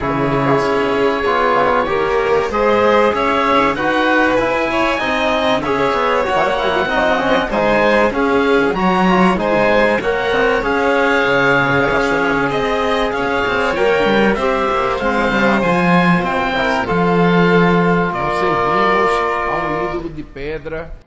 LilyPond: <<
  \new Staff \with { instrumentName = "oboe" } { \time 4/4 \tempo 4 = 96 cis''1 | dis''4 e''4 fis''4 gis''4~ | gis''4 e''4 fis''2 | gis''4 f''4 ais''4 gis''4 |
fis''4 f''2. | dis''4 f''4 g''4 e''4 | f''4 gis''4 g''4 f''4~ | f''4 d''2. | }
  \new Staff \with { instrumentName = "violin" } { \time 4/4 gis'2. ais'4 | c''4 cis''4 b'4. cis''8 | dis''4 cis''2 dis''4 | c''4 gis'4 cis''4 c''4 |
cis''1 | dis''4 cis''2 c''4~ | c''2~ c''8 ais'8 a'4~ | a'4 ais'2. | }
  \new Staff \with { instrumentName = "trombone" } { \time 4/4 e'2 f'4 g'4 | gis'2 fis'4 e'4 | dis'4 gis'4 fis'8 e'8 dis'8 cis'8 | dis'4 cis'4 fis'8 f'8 dis'4 |
ais'4 gis'2.~ | gis'2 ais'4 g'4 | c'4 f'4. e'8 f'4~ | f'1 | }
  \new Staff \with { instrumentName = "cello" } { \time 4/4 cis4 cis'4 b4 ais4 | gis4 cis'4 dis'4 e'4 | c'4 cis'8 b8 ais4 c'4 | gis4 cis'4 fis4 gis4 |
ais8 c'8 cis'4 cis4 cis'4 | c'4 cis'8 c'8 ais8 g8 c'8 ais8 | gis8 g8 f4 c'4 f4~ | f4 ais2. | }
>>